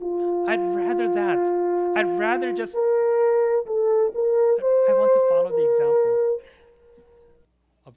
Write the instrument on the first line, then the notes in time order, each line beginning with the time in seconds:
horn
0.00 F4
2.73 A#4
3.66 A4
4.14 A#4
4.61 C5
5.50 A#4